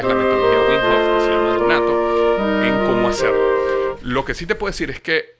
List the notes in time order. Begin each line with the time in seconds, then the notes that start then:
0.00 C4 G4 C5 D#5
0.40 A#3
0.80 A3 F4
1.58 A#3 A#4 D5
2.36 G3 D#4 D#5
2.76 F4
3.17 D#3 G4 C5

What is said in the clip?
es la metodología Wim Hof, que se llama Donato, en cómo hacerlo. Lo que sí te puedo decir es que